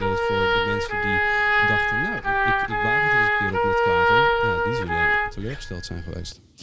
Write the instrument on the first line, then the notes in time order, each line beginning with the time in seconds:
oboe
0.00 A#4
0.89 G#4
2.23 G4
2.70 G#4
3.53 A#4
4.87 G#4